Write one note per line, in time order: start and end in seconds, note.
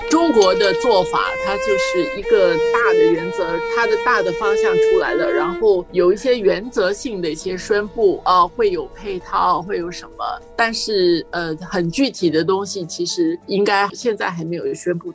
0.00 1.23 A#4
1.23 2.18 C5
2.23 2.82 A#4
2.82 3.14 A4
3.16 4.42 A#4
4.42 5.05 A4
5.06 5.68 F4
5.68 12.00 A#4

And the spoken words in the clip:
中国的做法，它就是一个大的原则，它的大的方向出来了，然后有一些原则性的一些宣布，啊，会有配套，会有什么？但是，呃，很具体的东西，其实应该现在还没有宣布。